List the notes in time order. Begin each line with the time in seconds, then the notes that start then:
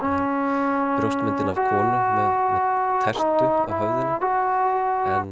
0.00 C#4
1.55 F#4
3.17 D#4
3.68 E4
4.21 F#4